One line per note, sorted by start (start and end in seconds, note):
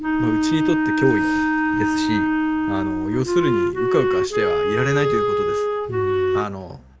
0.00 3.21 D#4
3.23 3.73 F4
3.73 4.26 F#4
4.30 5.89 G#4
5.89 6.43 F#4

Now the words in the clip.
まあ、うちにとって脅威ですし、あの要するにうかうかしてはいられないということです。うんあの